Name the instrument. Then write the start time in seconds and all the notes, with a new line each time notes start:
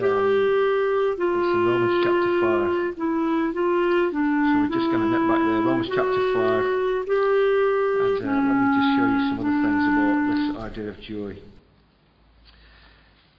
clarinet
0.00 G4
1.17 F4
2.96 E4
3.53 F4
4.11 D4
4.68 E4
5.87 F#4
7.06 G4
8.22 C#4
9.40 D4